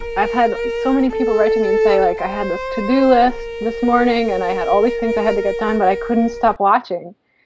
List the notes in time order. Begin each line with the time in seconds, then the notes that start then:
0.00 A#4
1.09 A4
2.17 C5
3.28 A#4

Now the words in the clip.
I've had so many people write to me and say like I had this to-do list this morning and I had all these things I had to get done, but I couldn't stop watching.